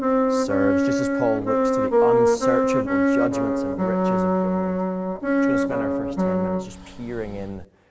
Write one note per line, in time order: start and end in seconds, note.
0.00 0.47 C4
0.47 1.41 C#4
1.45 1.90 C4
1.90 2.37 A#3
2.40 2.84 C4
2.84 3.30 C#4
3.30 3.77 C#3
3.77 5.19 F#3
5.21 5.67 C#4
5.67 6.15 C#3
6.16 6.63 F#3